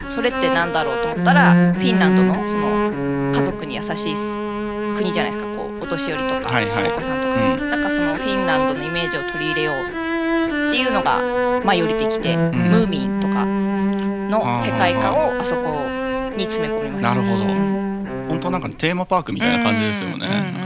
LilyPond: \new Staff \with { instrumentName = "cello" } { \time 4/4 \tempo 4 = 103 cis'8 c'8 ais4 f4 fis4 | gis4 cis4 gis2~ | gis2 cis'8 c'8 ais4 | c'4 d'4 c'4 f'4~ |
f'4 e'4 d'8 c'8 b4 | a4 e8 f8 g2~ | g4 c'4 b4 c'4 | a4 g2 c4 | }